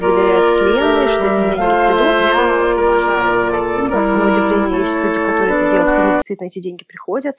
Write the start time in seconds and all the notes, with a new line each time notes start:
0.00 A#3 F4 A#4 D5
0.77 A3 G4 E5
1.18 G3
1.55 A3 F4 C5 F5
1.95 E5
2.34 A#3 D5
2.75 A#4
3.13 A#2
3.51 A4
3.89 G3 E4 A#4
4.70 A3 A4 C#5
5.46 B3 D4 D5
5.85 F#4